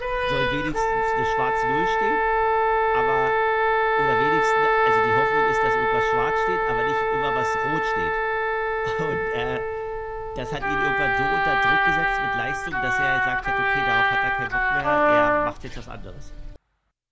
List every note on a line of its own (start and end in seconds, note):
0.00 0.71 B4
0.73 10.60 A4
10.60 12.71 G4
12.71 13.41 F#4
13.43 14.49 G4
14.50 14.83 F#4
14.83 15.53 D4